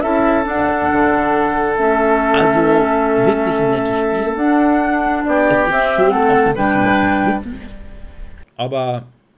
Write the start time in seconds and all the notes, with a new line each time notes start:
0.00 C#4 E4 A4 E5
0.43 D4 F#5
0.91 D3
1.75 A3 C#4 E5
4.35 D4 F#5
5.24 B3 G4 D5
5.68 C4 E5
6.10 A3 A4 F#5
6.55 G3 D4 B4 G5